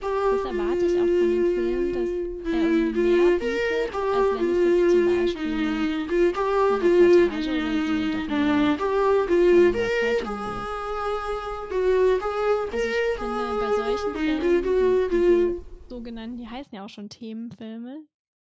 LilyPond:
\new Staff \with { instrumentName = "viola" } { \time 4/4 \tempo 4 = 123 g'4 f'2.~ | f'4 e'4 f'4 ais'4 | g'4 f'2 dis'4~ | dis'8 f'8 g'4 f'4 dis'4~ |
dis'4 d'4 g'4 f'4 | ais'4 gis'2. | fis'4 gis'4 ais'4 gis'4~ | gis'4 dis'8 f'8 fis'4 f'4 | }